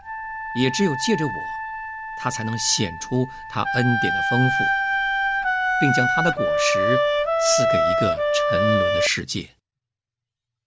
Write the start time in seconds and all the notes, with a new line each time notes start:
0.00 A5
3.64 G5
5.43 F#5
6.36 D5
7.25 E5
8.17 D5